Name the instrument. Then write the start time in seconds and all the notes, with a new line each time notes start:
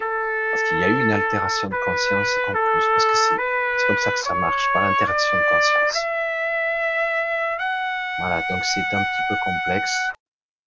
trumpet
0.00 A4
1.71 B4
2.54 A4
3.38 B4
4.24 C#5
5.07 D5
5.94 E5
7.58 F#5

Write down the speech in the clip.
parce qu'il y a eu une altération de conscience en plus, parce que c'est c'est comme ça que ça marche, par interaction de conscience. Voilà, donc c'est un petit peu complexe.